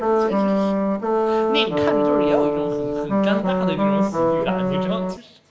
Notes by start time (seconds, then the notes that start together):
0.00 A3
0.30 G3
1.00 A3
1.68 D3
3.09 G3
3.42 F#3
3.76 G3
4.11 E3
4.45 F#3